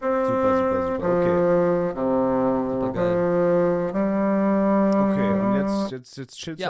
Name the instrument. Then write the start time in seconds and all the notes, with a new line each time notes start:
bassoon
0.01 C4
1.01 F3
1.94 C3
2.95 F3
3.92 G3